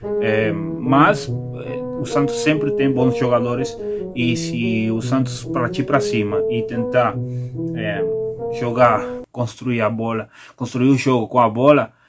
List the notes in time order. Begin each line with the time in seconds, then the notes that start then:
0.02 G#3
0.40 E3
0.84 D#3
1.06 C#3
1.26 B2
1.65 B3
2.09 A#3
2.52 G#3
2.96 A#3
3.34 B3
3.57 A#3
3.77 G#3
3.97 F#3
4.17 E3
4.61 F#3
5.01 B2
5.45 E3
5.67 F#3
5.87 G#3
6.29 A3
6.73 B3
7.13 B2
7.54 E3
7.94 A3
8.38 A#3
8.81 B3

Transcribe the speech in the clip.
é, mas o Santos sempre tem bons jogadores e se o Santos partir para cima e tentar é, jogar, construir a bola, construir o jogo com a bola,